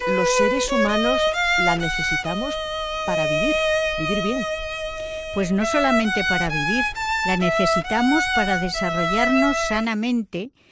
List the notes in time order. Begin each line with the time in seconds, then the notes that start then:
0.00 B4
0.68 C#5
0.89 D#5
1.33 F5
1.80 F#5
2.24 D#5
5.61 E5
6.03 F#5
6.49 G#5
6.95 A5
7.40 E5
7.84 F#5
8.73 E5